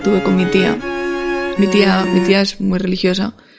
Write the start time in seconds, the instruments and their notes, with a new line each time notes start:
0.00 cello C#3, viola C#4, violin G#4 F5
0.36 viola D#4, violin F#5
0.78 cello C#4, viola F4, violin C#5 G#5
1.55 cello F#3, viola F#4, violin A#5
1.98 viola F4